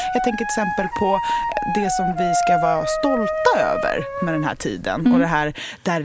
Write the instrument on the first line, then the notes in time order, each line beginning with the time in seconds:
flute
0.00 F#5
0.28 G#5
0.91 A#5
1.52 G#5
1.82 F#5
2.15 F5
2.75 D#5
3.94 C#5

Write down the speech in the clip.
Jag tänker till exempel på det som vi ska vara stolta över med den här tiden och det här där